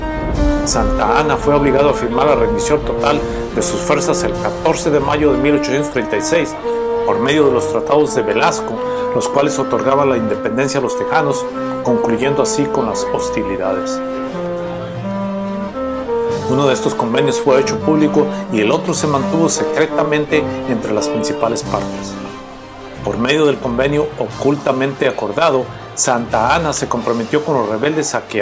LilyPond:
\new Staff \with { instrumentName = "bassoon" } { \time 4/4 \tempo 4 = 86 dis'8 d'8 c'8 ais8 a4 ais4 | ais,4 f2~ f8 d'8~ | d'8 dis'4 ais4 dis4 a8~ | a8 b4 c'2 b8~ |
b8 c'8 ais8 a4 b4 c'8~ | c'8 f4 g4 c'8 ais8 a8~ | a8 ais8 a8 g4 fis4 g8 | dis8 d8 c4 d4 g,4 | }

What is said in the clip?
Santa Ana fue obligado a firmar la rendición total de sus fuerzas el 14 de mayo de 1836 por medio de los tratados de Velasco, los cuales otorgaban la independencia a los tejanos, concluyendo así con las hostilidades. Uno de estos convenios fue hecho público y el otro se mantuvo secretamente entre las principales partes. Por medio del convenio ocultamente acordado, Santa Ana se comprometió con los rebeldes a que